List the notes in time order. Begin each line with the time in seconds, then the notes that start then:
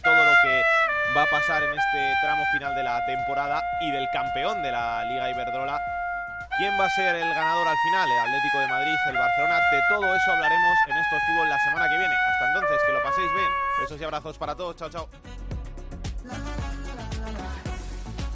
0.03 F5
0.45 E5
0.88 D5
1.76 G5
2.62 F5
6.50 G5
7.20 G#5
7.40 A#5
8.25 G#5
8.68 F#5
9.13 F5
10.01 F#5
10.42 A5
10.89 G#5
11.76 F#5
12.61 D5
13.04 C#5